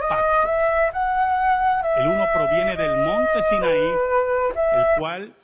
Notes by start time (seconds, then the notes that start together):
0.00 D#5
0.45 E5
0.93 F#5
1.82 E5
2.75 D#5
3.61 B4
4.55 E5